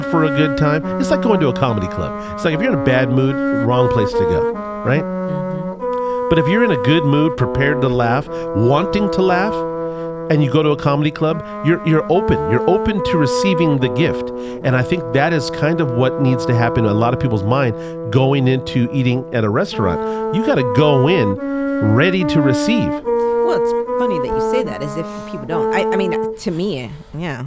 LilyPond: \new Staff \with { instrumentName = "bassoon" } { \time 4/4 \tempo 4 = 73 cis'4 fis4 gis4 cis4 | cis'8 b8 ais8 gis8 fis4 b4~ | b4 b,4 e2~ | e4.~ e16 gis4 a4 b16~ |
b8. b,4 e2~ e16~ | e1 | a4 b4 cis'4 d'4 | ais4 b8 a8 gis4 a4 | }